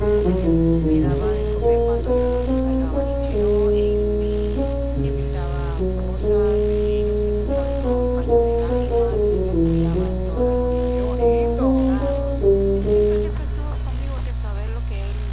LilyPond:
\new Staff \with { instrumentName = "tuba" } { \time 4/4 \tempo 4 = 145 gis8 fis8 e4 dis8 cis8 gis4 | ais4 b4 c'4 cis'4 | gis2. cis'4 | cis2 fis4 gis4~ |
gis2 cis'4 b4 | ais4 b8 ais8 gis8 fis8 e4 | fis4 b2 ais4 | c'4 cis'4 g4 gis4 | }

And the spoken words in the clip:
me, daba de comer cuando yo no cargaba dinero. Él me invitaba a cosas. Sí. Él siempre estaba ahí con mi paño de lágrimas. Él me apoyaba en todas las reuniones Qué que teníamos bonito. juzgados. Siempre, siempre estuvo conmigo sin saber lo que él